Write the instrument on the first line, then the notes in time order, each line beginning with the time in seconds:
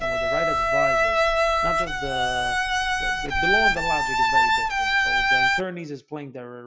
violin
0.00 E5
1.86 F#5
3.30 G5
3.76 A5
4.70 G5